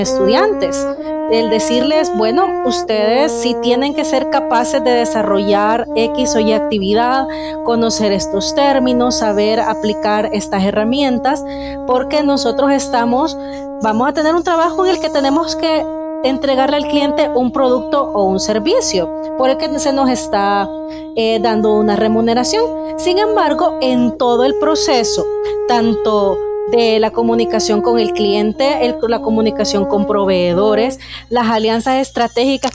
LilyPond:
\new Staff \with { instrumentName = "horn" } { \time 4/4 \tempo 4 = 62 c'8 cis'8 dis'4 f'4 ais4 | dis'2 d'4 dis'4~ | dis'2. cis'4~ | cis'2. dis'4~ |
dis'4 d'4 dis'2~ | dis'2 f'4 dis'4~ | dis'4 gis'2. | f'4. dis'8 cis'4. c'8 | }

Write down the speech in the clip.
estudiantes el decirles, bueno, ustedes sí tienen que ser capaces de desarrollar X o Y actividad, conocer estos términos, saber aplicar estas herramientas, porque nosotros estamos, vamos a tener un trabajo en el que tenemos que entregarle al cliente un producto o un servicio por el que se nos está eh, dando una remuneración. Sin embargo, en todo el proceso, tanto de la comunicación con el cliente, la comunicación con proveedores, las alianzas estratégicas